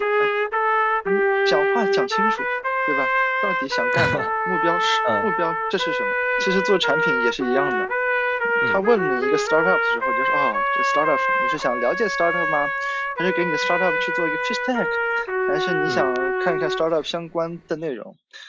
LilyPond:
\new Staff \with { instrumentName = "trumpet" } { \time 4/4 \tempo 4 = 114 gis'4 a'4 g'2 | a'8 b'8 c''2 b'4 | a'2. b'4~ | b'4 ais'4 fis'4 b'4 |
ais'8. gis'16 fis'8 gis'8 ais'4 c''4 | cis''4 c''4 cis''2~ | cis''4 b'2. | ais'4 fis'2. | }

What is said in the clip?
哎，你讲话讲清楚，对吧？到底想干嘛？目标是嗯目标，这是什么？其实做产品也是一样的。他嗯问你一个 startup 的时候，你就说啊、这 startup 什么？你是想了解 startup 吗？还是给你的 startup 去做一个 pitch deck？还是你嗯想看一看 startup 相关的内容？